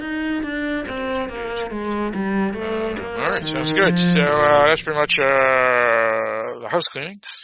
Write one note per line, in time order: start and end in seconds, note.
0.00 0.43 D#4
0.43 0.85 D4
0.87 1.29 C4
1.29 1.70 A#3
1.70 2.13 G#3
2.14 2.53 G3
2.53 2.96 A3
2.99 3.40 A#3
3.40 3.82 D#3
3.82 4.24 F3
4.26 4.68 A#2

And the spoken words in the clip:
Indeed, indeed. Um, all right, sounds good. So uh, that's pretty much uh, the house cleaning.